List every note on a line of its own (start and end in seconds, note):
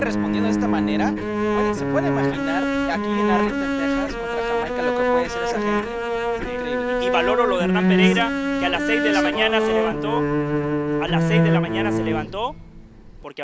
0.00 1.17 G#2
1.19 1.76 G#3
1.76 2.34 C#3
2.34 2.93 C#4
2.93 3.50 G#3
3.50 4.08 C#4
4.10 4.67 A#3
4.67 5.25 B3
5.26 5.54 A#3
5.54 5.83 G#3
5.83 6.41 A#3
6.43 7.59 B3
7.59 8.15 F#3
8.15 8.73 C#4
8.76 9.33 D4
9.33 9.91 A3
9.91 11.07 D3
11.08 11.65 E3
11.65 12.23 A2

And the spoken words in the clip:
respondiendo de esta manera, ¿se puede imaginar aquí en Arlington, Texas, contra Jamaica lo que puede ser esa gente? Increíble. Y, valoro lo de Hernán Pereira, que a las 6 de la mañana se levantó, a las 6 de la mañana se levantó porque